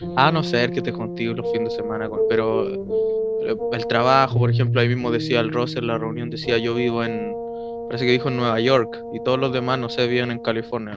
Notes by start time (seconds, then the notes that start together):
0.00 F3
1.40 A#3
2.14 A3
2.50 G3
2.88 A3
3.58 A#3
4.30 A#2
5.00 D#3
6.45 A#3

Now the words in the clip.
A no ser que te contigo los fines de semana, con- pero el, el trabajo, por ejemplo, ahí mismo decía el Ross en la reunión, decía yo vivo en, parece que dijo en Nueva York, y todos los demás, no sé, viven en California.